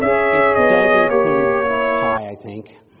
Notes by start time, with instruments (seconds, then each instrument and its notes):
0.00 tuba C#4, trombone G#4, horn C#5, trumpet E5
0.54 tuba B3, trumpet D#5
1.07 tuba A#3, trombone G4, trumpet C#5
1.65 trombone E4